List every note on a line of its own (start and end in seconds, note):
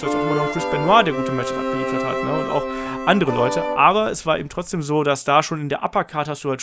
0.00 0.56 D4
0.00 0.53 F4
0.00 0.55 A4
0.00 1.08 F5
0.53 1.09 B3
0.53 1.07 D4
0.53 3.80 G4
1.08 3.24 C4
1.08 3.25 C4
1.08 3.26 E5
3.26 3.81 B3
3.26 3.81 D4
3.26 3.80 D5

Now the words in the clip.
Du hast auch immer noch einen Chris Benoit, der gute Matches abgeliefert hat. Ne? Und auch andere Leute. Aber es war eben trotzdem so, dass da schon in der Uppercard hast du halt